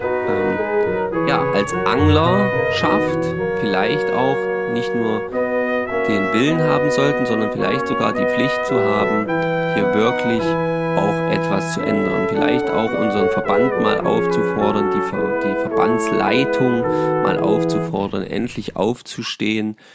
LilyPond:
<<
  \new Staff \with { instrumentName = "trumpet" } { \time 4/4 \tempo 4 = 107 b'2 cis''2 | dis''4. cis''2~ cis''8~ | cis''4. dis''4 e''4 dis''8~ | dis''4. cis''4 dis''4 e''8~ |
e''8 g''4 fis''4 gis''4.~ | gis''4 e''4 fis''2 | e''8 d''8 cis''8 b'8 a'4 b'4 | cis''4 b'4 a'4 gis'4 | }
  \new Staff \with { instrumentName = "horn" } { \time 4/4 fis'4 gis'8 ais'8 b'4 ais'4 | b'4 fis'2.~ | fis'1~ | fis'2.~ fis'8 g'8 |
a'8 b'2.~ b'8~ | b'4 a'2 d''8 cis''8 | b'8 a'8 gis'4 fis'4 e'4~ | e'2 fis'4 e'4 | }
  \new Staff \with { instrumentName = "trombone" } { \time 4/4 dis'2 gis'4 fis'4~ | fis'8 ais8 b4 ais2~ | ais4. b4 cis'4 b8~ | b4. cis'4 b4.~ |
b8 e'4. dis'8 e'4.~ | e'2 d'8 e'8 fis'4 | b4 cis'2 b4 | a4 b2. | }
  \new Staff \with { instrumentName = "tuba" } { \time 4/4 b8 ais8 gis8 fis8 e8 cis8 fis8 fis,8 | b,8 cis8 dis8 e8 fis2~ | fis4. b4 ais4 b8~ | b4. ais4 b4 g8 |
fis8 e4 b4 e4.~ | e4 cis'4 d'8 cis'8 b8 a8 | gis8 fis8 f4 fis4 gis4 | a4 gis4 dis4 e4 | }
>>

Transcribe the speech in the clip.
ähm, ja als Anglerschaft vielleicht auch nicht nur den Willen haben sollten, sondern vielleicht sogar die Pflicht zu haben, hier wirklich auch etwas zu ändern. Vielleicht auch unseren Verband mal aufzufordern, die, Ver die Verbandsleitung mal aufzufordern, endlich aufzustehen